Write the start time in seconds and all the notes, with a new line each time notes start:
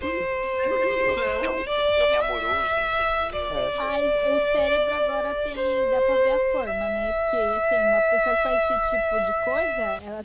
0.01 C5
1.66 D5
2.21 E5
3.32 D5
5.56 C5
6.66 E5